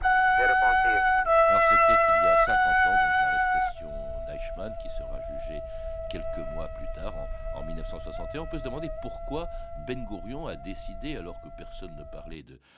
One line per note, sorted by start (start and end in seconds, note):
0.01 1.25 F#5
1.25 2.45 E5
2.45 3.69 F#5
3.69 12.34 E5